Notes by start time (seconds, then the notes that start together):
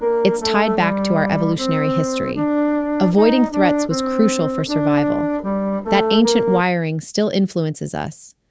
0.00 A#3
0.40 A3
0.78 G3
1.56 C4
2.34 D4
3.16 D#4
3.51 D4
3.88 C4
4.67 D4
5.43 G3
5.84 A3
6.22 A#3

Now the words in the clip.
It's tied back to our evolutionary history. Avoiding threats was crucial for survival. That ancient wiring still influences us,